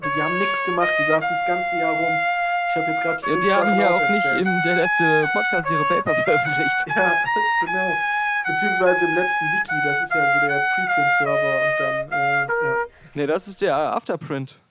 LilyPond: \new Staff \with { instrumentName = "trumpet" } { \time 4/4 \tempo 4 = 149 cis''2 dis''4 f''4~ | f''1 | cis''4 f''2 fis''4 | gis''4 fis''4 cis''4 dis''8 f''8 |
fis''4 gis''4 ais''4 gis''4~ | gis''4 fis''4 gis''2 | fis''4 f''4 fis''4 f''4 | dis''2 f''4 ais'4 | }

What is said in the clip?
Die haben nichts gemacht, die saßen das ganze Jahr rum. Ich habe jetzt gerade die Ja, fünf die haben Sachen hier auch nicht im der letzte Podcast ihre Paper veröffentlicht. Ja, genau. Beziehungsweise im letzten Wiki, das ist ja so der Preprint-Server und dann, äh, ja. Ne, das ist der Afterprint.